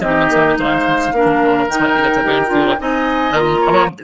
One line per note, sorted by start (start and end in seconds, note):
0.00 0.29 C4
0.00 1.14 D#4
0.00 0.58 G4
0.00 0.56 D#5
0.29 0.57 A#3
0.57 1.11 G#3
0.57 1.14 C5
0.57 1.69 F5
1.11 1.67 A#3
1.11 1.68 D4
1.11 2.80 A#4
1.67 2.22 D#3
1.67 2.24 D#4
1.67 2.80 G5
2.22 2.49 D#4
2.22 2.47 G4
2.47 2.77 D4
2.47 2.75 F4
2.79 3.33 C4
2.79 3.35 D#4
2.79 3.61 D#5
2.79 3.35 G#5
3.33 3.88 A#3
3.33 3.89 F4
3.33 3.89 A#5
3.61 3.89 C#5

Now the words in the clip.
ja momentan mit 53 Punkten auch noch Zweitliga-Tabellenführer. Ähm, aber